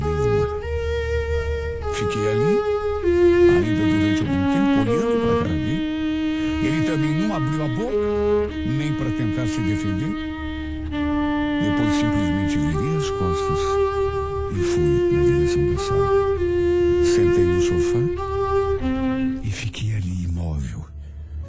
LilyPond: \new Staff \with { instrumentName = "viola" } { \time 4/4 \tempo 4 = 99 gis'4 ais'2 gis'4~ | gis'4 f'4 dis'4 cis'4 | ais4 dis'2.~ | dis'4 gis4 dis'2~ |
dis'2 d'2~ | d'4 g'2. | f'2 g'4 f'4~ | f'2 g'4 c'4 | }